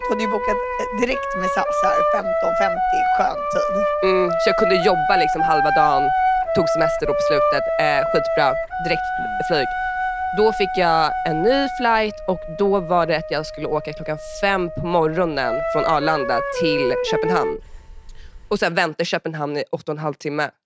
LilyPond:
\new Staff \with { instrumentName = "flute" } { \time 4/4 \tempo 4 = 109 b'2 cis''4 d''4 | e''4 fis''4 d''4.~ d''16 e''16~ | e''8. fis''4 g''4 fis''4 e''16~ | e''8. d''4 e''2 fis''16~ |
fis''1~ | fis''4.~ fis''16 dis''2~ dis''16~ | dis''1 | e''4 cis''4 b'4 a'4 | }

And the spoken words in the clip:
Du hade ju bokat eh, direkt med SAS här 15.50 skön tid. Mm, så jag kunde jobba liksom halva dagen, tog semester då på slutet. Eh, skitbra, direktflyg. Mm. flyg. Då fick jag en ny flight och då var det att jag skulle åka klockan fem på morgonen från Arlanda till Köpenhamn. Och sen vänta i Köpenhamn i åtta och en halv timme